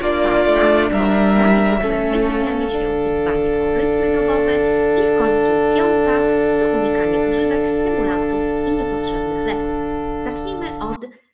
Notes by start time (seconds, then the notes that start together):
0.00 A#3 D4 F4 D5
0.45 A3
0.91 G3 A#4 E5
1.81 A3 C#4 A4
2.23 F5
2.71 D3 D4